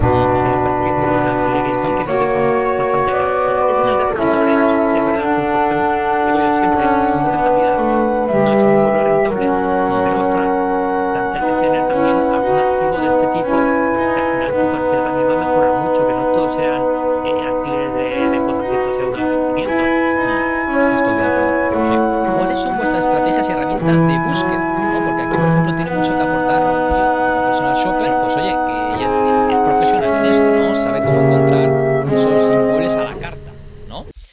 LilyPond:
<<
  \new Staff \with { instrumentName = "flute" } { \time 4/4 \tempo 4 = 58 b'2 cis''4 d''4 | e''4 fis''2. | e''4 fis''2.~ | fis''4 gis''4 fis''2~ |
fis''2. gis''4~ | gis''4 fis''2 gis''4~ | gis''4 fis''2. | gis''8 fis''8 e''2 dis''4 | }
  \new Staff \with { instrumentName = "horn" } { \time 4/4 fis'2 cis''4. b'8 | a'2. b'4~ | b'4 ais'2 b'4~ | b'1~ |
b'1 | cis''2 b'2~ | b'1 | gis'2 g'4 gis'4 | }
  \new Staff \with { instrumentName = "saxophone" } { \time 4/4 d'2 fis'2 | e'4 d'2. | g'4 cis'2 dis'8 e'8 | fis'8 dis'8 e'4 dis'2~ |
dis'4. e'8 fis'8 dis'8 e'4~ | e'2 dis'4 e'4~ | e'4 dis'2.~ | dis'4 gis4 ais4 c'4 | }
  \new Staff \with { instrumentName = "double bass" } { \time 4/4 b,4 b4 ais4 b4 | cis'4 d'4. cis'8 b8 a8 | g4 fis2 b8 cis'8 | dis'8 b8 cis'8 dis'8 b2~ |
b4. cis'8 dis'8 b8 e'8 dis'8 | cis'8 b8 a8 fis8 b4 e8 fis8 | gis8 e8 b2. | c'4 cis'4 cis4 gis4 | }
>>